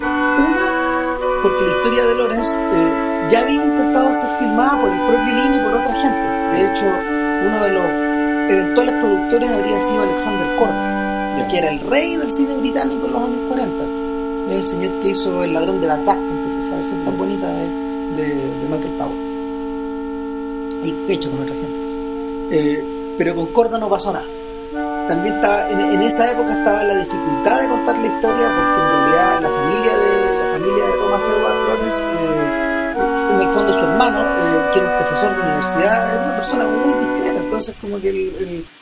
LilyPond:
<<
  \new Staff \with { instrumentName = "flute" } { \time 4/4 \tempo 4 = 51 b'8 cis''8 d''4 e''4 fis''4 | g''2 fis''2~ | fis''4 g''4 e''2~ | e''1~ |
e''1~ | e''4 fis''4. g''8 a''4 | g''4 fis''4 d''4 e''4 | fis''8 e''8 d''4 cis''4 b'4 | }
  \new Staff \with { instrumentName = "oboe" } { \time 4/4 fis'4 b'4 a'2 | b'4 a'2. | b'2 a'2~ | a'1~ |
a'1~ | a'1 | d''4 cis''4 b'4. gis'8 | fis'1 | }
  \new Staff \with { instrumentName = "clarinet" } { \time 4/4 d'8 e'8 fis'4 e'4 d'4~ | d'4 e'4 d'2~ | d'2 cis'2~ | cis'1~ |
cis'1~ | cis'4 d'2 e'4 | d'8 e'8 fis'2 e'4 | cis'4. b4 ais8 d'4 | }
  \new Staff \with { instrumentName = "bassoon" } { \time 4/4 b2 cis'4 d'4 | b4 cis'4 d'2 | b4 g4 a2~ | a1~ |
a1~ | a4 d'2 cis'4 | b4 ais4 b8 a8 gis8 cis'8 | ais4 b4 fis4 b,4 | }
>>